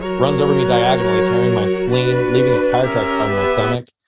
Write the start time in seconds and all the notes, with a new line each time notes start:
0.00 F#3 F#4 A#4 C#5
1.90 D4 B4
2.82 C#4 G4 A#4 E5
3.29 B3 B4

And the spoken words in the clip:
runs over me diagonally, tearing my spleen, leaving a tire tracks on my stomach,